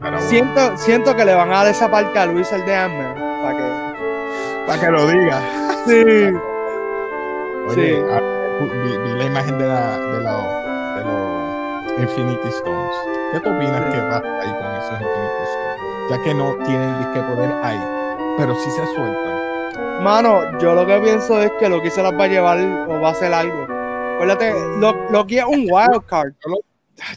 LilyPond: <<
  \new Staff \with { instrumentName = "trumpet" } { \time 4/4 \tempo 4 = 76 d''4 cis''4 d''4 e''4 | fis''4 e''4 d''4 a'4 | c''2 d''2 | e''4 fis''4 g''2 |
a''4 f''4 g''4 a''4 | ais''4 a''2 ais''4 | g''4 fis''8 e''8 d''4 e''4 | fis''4 e''4 d''4 cis''4 | }
  \new Staff \with { instrumentName = "horn" } { \time 4/4 a'1~ | a'4. g'2 fis'16 gis'16 | a'8 g'8 fis'4 g'4 b'4 | c''4 d''2 c''4~ |
c''4 d''2 c''4 | ais'8 b'8 e''4 d''8 c''8 b'4~ | b'4 cis''4 b'4 a'4~ | a'4 ais'4 b'4. ais'8 | }
  \new Staff \with { instrumentName = "trombone" } { \time 4/4 fis'4 e'4 d'4 e'4 | d'4 cis'4 d'2 | e'4 d'8 c'8 b4 g'4~ | g'4 d'8 e'8 f'4 g'4 |
f'8 g'8 a'4 d'8 e'8 fis'4 | g'2 fis'2 | e'4 cis'4 fis'4 e'4 | d'4 e'4 fis'4 g'8 fis'8 | }
  \new Staff \with { instrumentName = "tuba" } { \time 4/4 d4 a4 b4 cis'4 | d'4 a4 b4 d'4 | a2 g2 | c'4 b8 c'8 d'4 e'4 |
f'8 e'8 d'8 c'8 ais4 a4 | g4 c'4 d'4 dis'4 | e'4 ais4 b4 cis'4 | d'4 cis'4 b4 e8 fis8 | }
>>